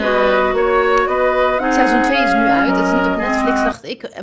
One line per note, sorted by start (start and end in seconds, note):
0.00 0.53 B3
0.00 1.59 F#4
0.00 0.53 B4
0.00 0.55 D#5
0.53 1.06 A#3
0.53 1.07 C#5
0.53 1.09 C#5
1.07 1.58 B3
1.07 1.62 B4
1.07 1.58 D#5
1.58 2.11 C4
1.58 2.12 D#4
1.58 2.68 G#4
1.58 2.11 F#5
2.11 2.64 C#4
2.11 3.20 C#4
2.11 2.66 F5
2.66 3.19 F#3
2.66 3.17 A#4
2.66 3.72 D#5
3.17 3.72 G#3
3.17 3.72 C4
3.17 3.44 G#4
3.45 3.71 F#4